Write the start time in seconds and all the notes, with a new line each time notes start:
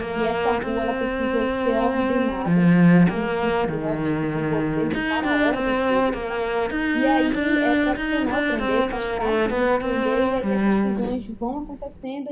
0.00 A#3
0.62 C4
2.45 F3
3.09 A#3
3.68 D#3
4.94 D#4
5.23 D4
5.54 C4
6.13 A#3
6.70 D#4
7.34 D4
7.95 D#4
8.30 D4
8.59 C4
8.91 A#3
9.21 A3
9.50 B3
9.80 C4
10.42 G3